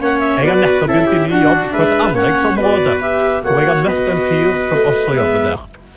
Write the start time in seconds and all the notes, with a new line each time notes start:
0.00 A#3 C#4 C#5 F#5
0.19 E5
0.40 B3 F#4 B4 D5
0.85 C#4 E4 A4 E5
1.06 G4
1.29 D4 F#4 F#5
1.71 G#3 B4 E5
2.12 A#3 C#4 C#5 F#5
2.56 B3 F#4 B4 D5
3.01 G4 E5
3.42 A#3 F#4 C#5 F#5
3.85 B3 B4 D#5
4.72 A3
5.10 G#3 B3 E5